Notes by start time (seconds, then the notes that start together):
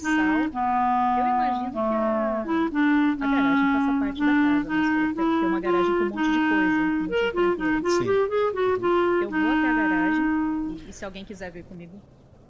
0.00 D#4
0.52 B3
1.73 A3
2.45 E4
2.71 D4
3.17 C#4
4.16 D4
4.65 D#4
5.13 E4
5.62 F4
6.13 D#4
7.08 A#4
7.33 F4
7.56 D#4
7.81 F4
8.04 G4
8.28 G#4
8.53 F#4
8.79 F4
9.28 D#4